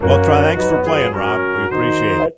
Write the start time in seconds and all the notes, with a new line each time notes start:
0.00 F#2 A#3 C#4 F#4
0.54 F#3 B3 D#4
0.85 F4 G#4
1.14 C#4 F#4 A#4
1.70 D#3 D#4 C5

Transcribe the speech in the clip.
Well, try. Thanks for playing, Rob. We appreciate it.